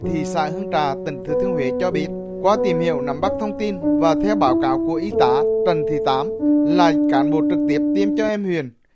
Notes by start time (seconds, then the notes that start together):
0.02 F#3
1.27 B3
1.90 F#3
2.54 B3
3.22 C#4
3.81 D4
4.46 E4
5.11 A3
6.39 D4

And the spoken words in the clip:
thị xã Hương Trà, tỉnh Thừa Thiên Huế cho biết, qua tìm hiểu nắm bắt thông tin và theo báo cáo của y tá Trần Thị Tám là cán bộ trực tiếp tiêm cho em Huyền.